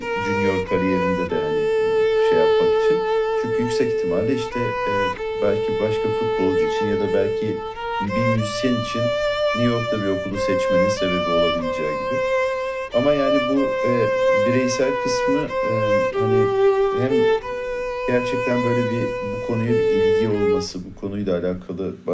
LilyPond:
\new Staff \with { instrumentName = "violin" } { \time 4/4 \tempo 4 = 93 ais'4 b'4 a'2~ | a'2. b'4 | a'1 | ais'8 c''8 d''2. |
c''4 d''4 c''2 | d''4 c''2 b'4 | c''4 g'4. a'8 b'4~ | b'2~ b'8 a'4 gis'8 | }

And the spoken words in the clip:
junior kariyerinde de hani şey yapmak için. Çünkü yüksek ihtimalle işte belki başka futbolcu için ya da belki bir müzisyen için New York'ta bir okulu seçmenin sebebi olabileceği gibi. Ama yani bu e, bireysel kısmı e, hani hem gerçekten böyle bir bu konuya bir ilgi olması, bu konuyla alakalı